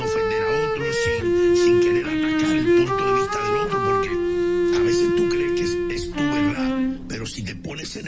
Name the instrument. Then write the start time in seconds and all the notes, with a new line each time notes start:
viola
0.00 A4
0.80 A#4
1.21 F4
2.04 D#4
2.65 F4
2.87 G4
3.28 G#4
3.70 G4
4.07 F4
6.14 D4
6.54 C4